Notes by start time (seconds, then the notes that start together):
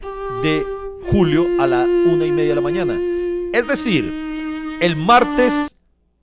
0.02 G4
1.03 F4
3.61 D#4
5.18 D4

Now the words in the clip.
de julio a la una y media de la mañana. Es decir, el martes